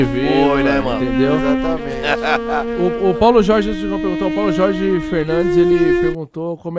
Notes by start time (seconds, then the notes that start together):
0.00 C#4
0.88 C4
1.77 A#3
3.51 D#4
5.29 F4